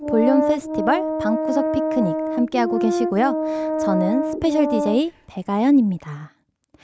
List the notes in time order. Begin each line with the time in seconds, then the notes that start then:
0.00 D4
0.59 D#4
2.53 F4
3.13 D#4
4.40 D4